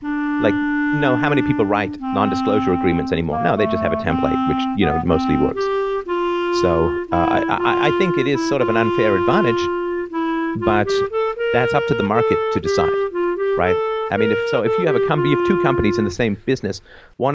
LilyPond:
\new Staff \with { instrumentName = "clarinet" } { \time 4/4 \tempo 4 = 119 d'1 | c'2~ c'8 ais8 a4 | c'4. b8 c'4 g'4 | f'2 e'4 f'4~ |
f'8 e'8 f'2. | e'4 f'8 g'8 a'8 ais'4. | a'4 g'4 f'8 g'8 a'4 | ais'4 a'8 g'8 f'2 | }